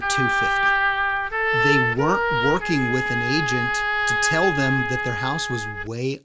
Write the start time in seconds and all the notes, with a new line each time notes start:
0.01 G4
1.30 A4
1.98 A#4
2.60 G#4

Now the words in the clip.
250. They weren't working with an agent to tell them that their house was way